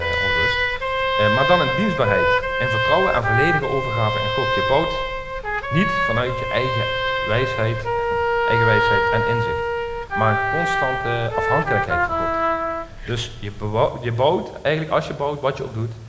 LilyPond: \new Staff \with { instrumentName = "oboe" } { \time 4/4 \tempo 4 = 149 b'2 c''2~ | c''4 b'4 c''2 | g'4 c''2.~ | c''4. gis'8 cis''4. c''8~ |
c''2.~ c''8 ais'8~ | ais'1~ | ais'4 g'2. | a'4 g'8 f'8 e'2 | }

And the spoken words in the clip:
ongerust. Eh, maar dan in dienstbaarheid en vertrouwen en volledige overgave aan God. Je bouwt niet vanuit je eigen wijsheid, eigen wijsheid en inzicht, maar een constante afhankelijkheid van God. Dus je, je bouwt eigenlijk als je bouwt, wat je ook doet,